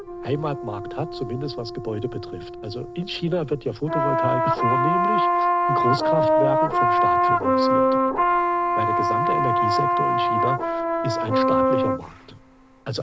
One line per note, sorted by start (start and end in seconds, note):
0.00 3.86 F4
3.86 4.57 E4
4.58 5.99 F4
5.99 6.70 D#4
6.71 7.41 F4
7.42 8.13 C4
8.17 10.59 F4
10.59 11.28 E4
11.28 11.99 C4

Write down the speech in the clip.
Heimatmarkt hat, zumindest was Gebäude betrifft. Also in China wird ja Photovoltaik vornehmlich in Großkraftwerken vom Staat finanziert. Weil der gesamte Energiesektor in China ist ein staatlicher Markt. Also